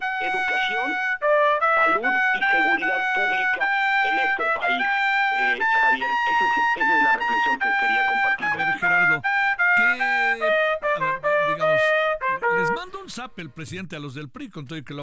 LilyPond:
\new Staff \with { instrumentName = "trumpet" } { \time 4/4 \tempo 4 = 150 fis''2. d''4 | e''4 fis''4 g''4 fis''4~ | fis''4 g''2 e''8 f''8 | g''2 a''4 ais''4~ |
ais''4 a''4 ais''4 g''4~ | g''4 gis''8 g''8 f''4 g''4 | f''4 g''4 dis''4 d''8 c''8 | d''4 dis''4. c''8 ais'4 | }